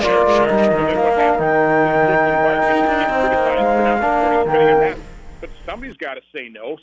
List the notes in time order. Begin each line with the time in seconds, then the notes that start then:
0.00 A#3 F4 A#4 D5
0.26 G#3
0.45 G3 D#4 D#5
0.71 D#3
0.95 A#3 F5
1.15 D4
1.37 D#3 D#4 G5
2.62 D#4
2.87 D4
3.09 C4 C5
3.34 A#3
3.54 G#3 F5
4.00 A#3 D4 A#4
4.45 D#3 A#3 G5